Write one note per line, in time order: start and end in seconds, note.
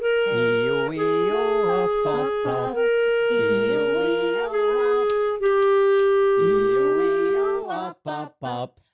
0.00 0.90 A#4
0.96 2.72 G#4
2.72 4.50 A#4
4.50 5.39 G#4
5.39 7.63 G4